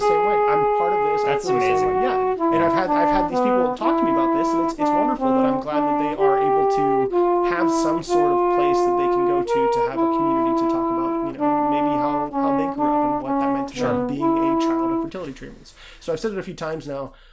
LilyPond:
\new Staff \with { instrumentName = "saxophone" } { \time 4/4 \tempo 4 = 127 gis'2. fis'4~ | fis'4 e'4 d'4 b4 | e'2 d'4 c'4 | d'4 g'2 f'4 |
e'4 f'2. | ais'4 e'2. | d'2 cis'4 d'4 | cis'4 b4 e'2 | }